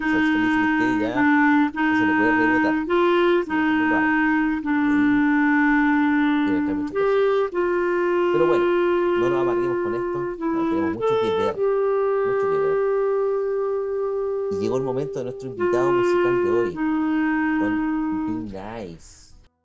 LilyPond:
\new Staff \with { instrumentName = "clarinet" } { \time 4/4 \tempo 4 = 104 dis'2 d'4 dis'4~ | dis'4 f'4 dis'2 | d'1 | g'4 f'2.~ |
f'2 e'4 a'4 | g'1~ | g'2. f'4~ | f'4 dis'2. | }